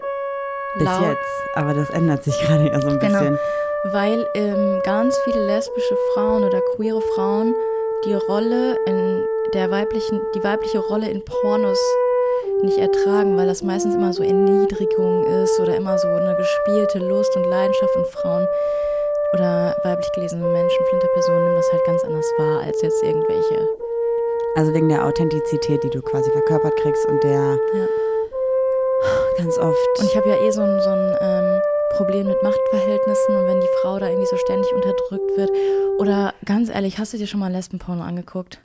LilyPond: \new Staff \with { instrumentName = "horn" } { \time 4/4 \tempo 4 = 53 cis''2 d''2 | cis''4 b'4 a'2~ | a'2 b'4 g'4 | f'8 g'8 a'4 d''4 c''4 |
d''2 c''4. ais'8 | a'4 ais'2 a'4~ | a'4 c''4 b'8 c''8 d''4~ | d''8 c''4. b'4 g'4 | }